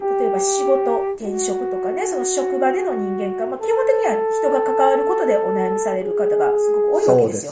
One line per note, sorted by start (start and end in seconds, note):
0.00 1.19 G4
1.23 3.59 F#4
3.59 5.99 A4
6.00 7.18 G#4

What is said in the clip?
例えば仕事、転職とかね、その職場での人間関係、まあ、基本的には人が関わることでお悩みされる方がすごく多いわけですよ。